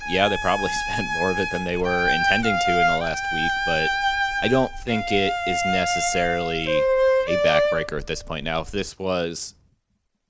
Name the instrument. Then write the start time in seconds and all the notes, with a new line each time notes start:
violin
0.00 G#5
1.84 G5
2.43 F5
3.00 G5
4.87 F5
6.66 C5
7.26 D5